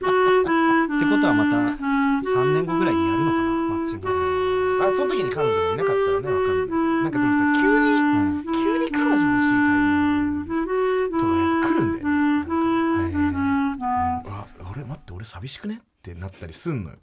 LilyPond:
\new Staff \with { instrumentName = "clarinet" } { \time 4/4 \tempo 4 = 135 fis'4 e'4 d'2 | cis'4 fis'4 e'2~ | e'4 fis'2. | a'4 g'4 fis'4 e'4 |
d'2. e'4 | d'2.~ d'8 e'8 | fis'4 e'2 d'4 | e'4. d'8 cis'4 b4 | }